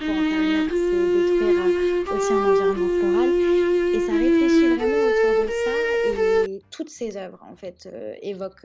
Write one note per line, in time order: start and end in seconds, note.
0.00 0.68 D#4
0.68 2.05 F4
2.05 2.74 G4
2.75 4.10 F4
4.10 4.79 E4
4.79 5.47 A4
5.47 6.15 A#4
6.16 6.46 A4